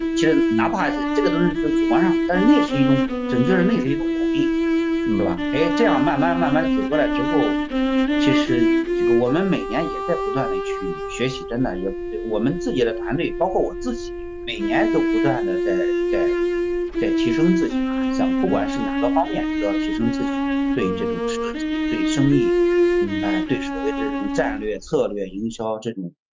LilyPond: \new Staff \with { instrumentName = "viola" } { \time 4/4 \tempo 4 = 78 e'4 d'4 e'4 d'8 c'8 | b4 e'2 d'4 | c'4 d'4 c'8 d'8 e'8 f'8 | g'2. f'4~ |
f'2. e'4 | f'2 e'4 c'4 | cis'4 dis'4 cis'4 ais4 | dis'4 f'4 dis'8 cis'4. | }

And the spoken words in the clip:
其实哪怕是这个东西是主观上，但是那是一种准确是那是一种鼓励。对吧？哎，这样慢慢慢慢走过来之后，其实这个我们每年也在不断的去学习，真的也我们自己的团队，包括我自己，每年都不断的在在在提升自己嘛。像不管是哪个方面，都要提升自己对这种设计、对生意，嗯哎，对所谓的这种战略、策略、营销这种